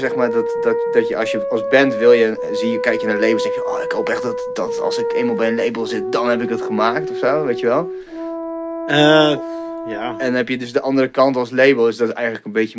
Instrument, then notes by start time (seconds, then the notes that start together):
horn
0.00 A#4
1.17 C#5
2.34 B4
4.64 A#4
5.77 F#4
8.07 E4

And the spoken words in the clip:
zeg maar, dat, dat, dat je als je als band wil je, zie je, kijk je naar labels, denk je, oh, ik hoop echt dat, dat als ik eenmaal bij een label zit, dan heb ik het gemaakt of zo, weet je wel. Eh, ja. En dan heb je dus de andere kant als label, is dat eigenlijk een beetje